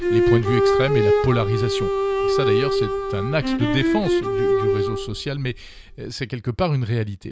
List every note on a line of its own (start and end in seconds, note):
0.00 0.42 F4
0.44 0.85 G4
0.85 1.28 G#4
1.28 3.39 G4
3.41 3.60 C4
3.60 3.79 D4
3.79 4.00 E4
4.03 4.23 F4
4.23 5.07 G4